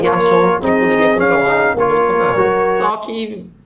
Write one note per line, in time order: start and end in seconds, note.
0.00 0.58 A#3
0.00 0.61 F4
0.00 0.59 A#4
0.00 0.61 C#5
0.59 1.19 C4
0.59 1.17 D#4
0.59 1.75 G#4
0.59 1.19 D#5
1.17 1.46 C#4
1.17 1.74 C#4
1.17 1.77 F5
1.48 1.76 D#4
1.74 2.32 A#3
1.74 2.37 F4
1.74 2.90 A#4
1.74 2.90 C#5
2.34 2.90 F#3
2.34 2.90 F#4